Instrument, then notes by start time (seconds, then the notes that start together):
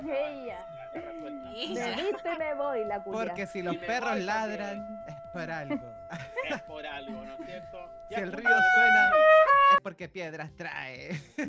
trumpet
0.00 E5
8.44 F#5
9.11 D#5
9.46 C#5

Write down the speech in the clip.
Ella. La garra suelta. Sí. Me visto y me voy, la culia. Porque si los perros voy ladran, es por algo. Es por algo, ¿no es cierto? Si el río suena, es porque piedras trae.